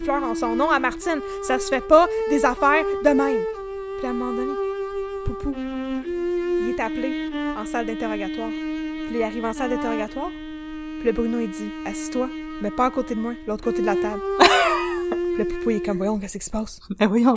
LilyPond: \new Staff \with { instrumentName = "viola" } { \time 4/4 \tempo 4 = 119 e'2 g'2 | a'4 g'4 a'4 g'4~ | g'2. c'4 | f'4. dis'4 d'8 dis'4~ |
dis'2. d'4 | dis'1~ | dis'2. f'4 | g'4 f'2. | }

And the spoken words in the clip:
fleurs en son nom à Martine. Ça se fait pas des affaires de même. Puis à un moment donné, Poupou, il est appelé en salle d'interrogatoire. Puis il arrive en salle d'interrogatoire. Puis le Bruno, il dit Assis-toi, mais pas à côté de moi, l'autre côté de la table. Le Poupou, il est comme Voyons, qu'est-ce qui se passe? Mais voyons,